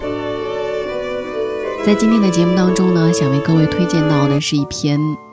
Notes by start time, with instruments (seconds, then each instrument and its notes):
0.00 tuba D4, clarinet F#4, violin A4 D5
0.41 tuba C#4
0.86 tuba B3, violin B4
1.32 tuba A3
1.75 tuba G#3, clarinet E4, violin E5
2.20 violin D5
2.64 tuba A3, violin A4 C#5
3.50 tuba B3, clarinet D4, violin D5
3.98 violin G#4